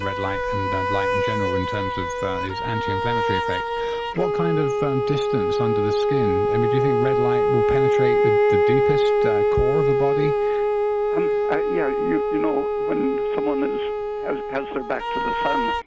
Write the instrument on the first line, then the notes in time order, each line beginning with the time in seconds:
violin
0.00 B4
2.48 A#4
4.17 G#4
14.99 A#4